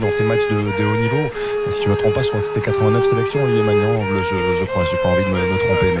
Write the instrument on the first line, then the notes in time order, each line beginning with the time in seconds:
violin
0.02 G#4
0.65 A#4
1.33 G#4
2.66 G4
3.33 G#4
3.99 A#4
4.66 C5
5.33 A#4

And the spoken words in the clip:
dans ces matchs de, de haut niveau. Si je me trompe pas, je crois que c'était 89 sélections, Olivier Magnan, bleu, je, je crois. J'ai pas envie de me, Ouais, me c'est tromper, ça, mais.